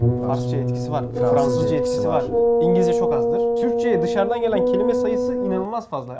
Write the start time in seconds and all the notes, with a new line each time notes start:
0.00 B2
1.15 B3
2.30 A#3
4.52 B3